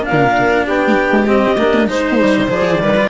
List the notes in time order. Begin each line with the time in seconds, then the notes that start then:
0.00 A#2 D4 F5
0.07 A#4
0.65 B3 G4 G5
1.26 C4 D#5
1.58 A#3 D4
1.87 G#3 D#4 C5
2.20 G3
2.48 F3 G#4 D5
2.79 D#3 G3 B4
2.96 F4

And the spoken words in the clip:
tanto, e com o transcurso do tempo